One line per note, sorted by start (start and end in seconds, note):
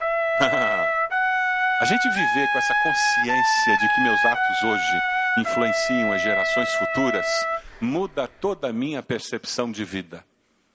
0.00 1.09 E5
1.10 2.15 F#5
2.15 3.24 G#5
3.28 3.79 A5
3.79 4.33 G#5
4.34 5.43 F#5
5.44 7.62 E5